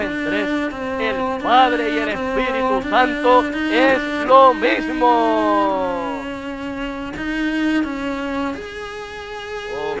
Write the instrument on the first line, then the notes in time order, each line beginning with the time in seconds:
cello
0.00 D4
0.71 C4
1.40 D4
2.12 C4
2.82 D4
3.53 D#4
3.92 D4
4.29 D#4
5.70 C#4
7.16 D#4
7.84 C#4
8.54 G#4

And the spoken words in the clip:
en tres el Padre y el Espíritu Santo es lo mismo. Oh,